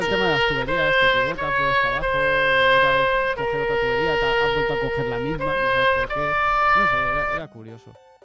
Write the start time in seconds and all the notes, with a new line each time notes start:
0.00 A#4
0.67 C5
1.37 C#5
2.01 C5
3.36 A#4
5.39 C5
6.09 D5